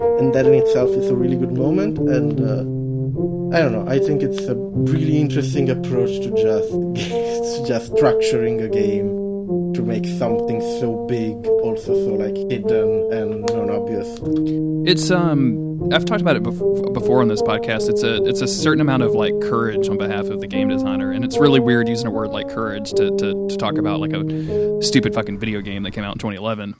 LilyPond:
\new Staff \with { instrumentName = "tuba" } { \time 4/4 \tempo 4 = 76 ais8 a8 g8 f8 dis8 d8 c4 | f4 g4 c4 f8 g8 | a8 f8 ais4 a4 g4 | f4 ais4. a8 g4 |
a4 ais4 dis2 | f4 g8 gis8 ais8 gis8 g8 dis8 | gis4 g4 c'4 ais4 | cis'4 g4 dis4 gis4 | }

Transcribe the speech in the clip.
and that in itself is a really good moment. And uh, I don't know. I think it's a really interesting approach to just to just structuring a game to make something so big also so like hidden and non-obvious it's um I've talked about it bef- before on this podcast. It's a it's a certain amount of like courage on behalf of the game designer, and it's really weird using a word like courage to to, to talk about like a stupid fucking video game that came out in 2011.